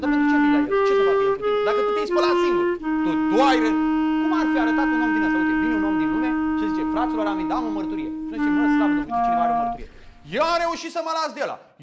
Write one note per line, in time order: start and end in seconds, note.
0.00 0.67 D4
0.67 1.37 G4
1.39 2.07 G#4
2.07 2.77 F4
2.79 8.35 D#4
8.35 9.04 D4
9.07 9.77 A#3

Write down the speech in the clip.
Dar pentru ce vii la El? Ce să facă El cu tine? Dacă tu te-ai spălat singur, tu, tu ai... Cum ar fi arătat un om din ăsta? Uite, vine un om din lume și zice, fraților, am venit, am o mărturie. Și noi zice, mă, slavă Domnului, uite, cineva are o mărturie. Eu am reușit să mă las de la.